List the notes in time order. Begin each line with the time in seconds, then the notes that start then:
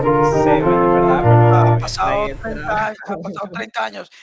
0.00 D3 F4 A#4
0.31 D#3 D#4 G4
0.45 D4
0.59 F3 C4 F4 A4
1.21 A#2 D4 A#4